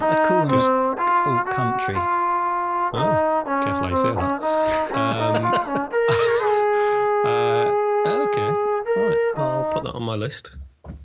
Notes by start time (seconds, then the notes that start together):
0.00 D#4
0.47 C4
0.97 F4
1.46 F#4
1.94 F4
2.97 D#4
3.45 C#4
3.89 C4
4.19 C#4
4.41 D#4
4.92 C#4
5.19 D#4
5.42 F4
5.66 C#4
5.91 A#4
6.40 G#4
8.85 A#4
9.36 D#4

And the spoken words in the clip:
I'd call them alt country. Oh, careful how you say that. Um, uh, okay. All right. Well, I'll put that on my list.